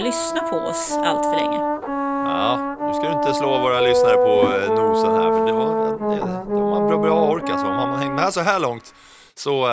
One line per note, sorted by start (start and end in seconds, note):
0.00 0.88 E4
0.88 1.80 D4
1.86 2.77 C#4
2.77 3.68 D4
3.68 4.61 B3
4.64 5.98 A3
5.98 6.21 G#3
6.22 6.45 F#3
6.45 7.37 G#3
7.38 8.30 C#4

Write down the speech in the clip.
lyssna på oss allt för länge. Ja, nu ska du inte slå våra lyssnare på eh, nosen här, för det var, det, det var bra, bra ork alltså. Om har man hängt med så här långt så,